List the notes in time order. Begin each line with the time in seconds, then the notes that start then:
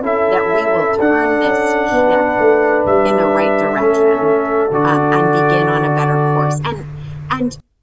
0.00 C#4 E4 A4 E5
0.99 D4 F#5
1.43 C#4
1.91 B3 B4
2.38 A3
2.85 G3 E5
3.77 A3 C#4 A4
4.70 D3 F#4 D5